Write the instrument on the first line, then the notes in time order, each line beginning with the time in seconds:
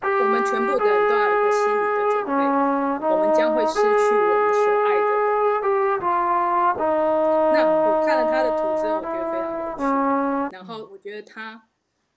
trombone
0.02 G4
0.79 G#4
2.25 C#4
3.00 D#4
3.75 G#4
5.62 G4
6.00 F4
6.78 D#4
9.02 E4
9.77 C#4